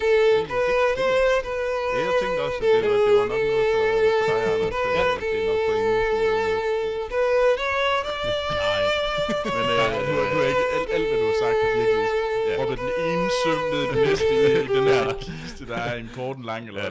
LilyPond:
\new Staff \with { instrumentName = "violin" } { \time 4/4 \tempo 4 = 127 a'4 b'4 c''4 b'4~ | b'4. a'8 gis'4 a'4~ | a'2 b'4 a'4~ | a'2. b'4 |
cis''4 d''2. | cis''4 b'2 a'4~ | a'2. b'4~ | b'4. a'16 g'16 a'4 g'4 | }